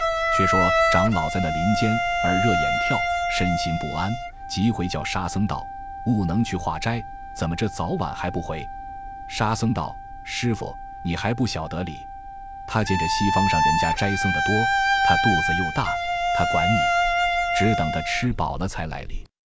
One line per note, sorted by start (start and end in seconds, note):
0.00 1.07 E5
1.11 4.30 F5
4.30 12.86 G5
12.86 13.93 A5
13.96 15.83 G5
15.85 18.26 F5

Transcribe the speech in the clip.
却说长老在那林间耳热眼跳，身心不安，急回叫沙僧道：“悟能去化斋，怎么这早晚还不回？”沙僧道：“师傅，你还不晓得理。他见这西方上人家斋僧的多，他肚子又大，他管你，只等他吃饱了才来理。”